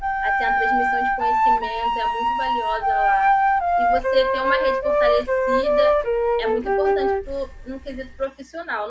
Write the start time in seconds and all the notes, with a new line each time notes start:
0.00 G5
1.19 A5
1.60 A#5
2.81 G5
3.60 F5
4.03 C5
4.82 D5
5.26 C5
5.63 D5
6.04 A#4
6.41 A4
6.64 G4